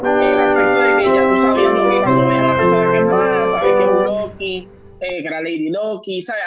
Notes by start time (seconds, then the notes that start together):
0.00 B3 D4 G4 G5
0.55 F5
1.03 C4 E5
1.54 G3 F4 D5
1.83 B3
2.05 C3 C4 E4 C5
2.56 F3 A4
3.10 F#3 D5
3.60 G3 B3 G4